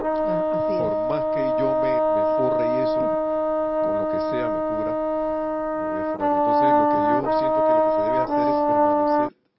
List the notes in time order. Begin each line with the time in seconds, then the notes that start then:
0.00 D#4
6.19 D4
7.25 D#4
8.27 D4